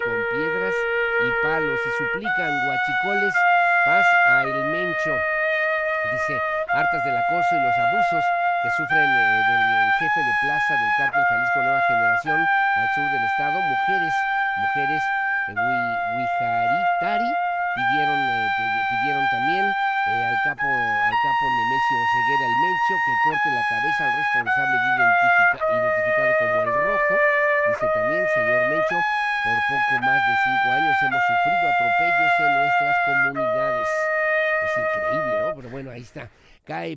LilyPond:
\new Staff \with { instrumentName = "trumpet" } { \time 4/4 \tempo 4 = 54 ais'2 fis''4 f''4 | dis''2 f''2 | g''4 gis''4 f''4 g''4~ | g''2 f''2 |
g''2~ g''8 gis''8 ais''4~ | ais''4 gis''4 fis''8 f''8 dis''4 | d''4 dis''4 gis''4 g''4 | f''2 dis''2 | }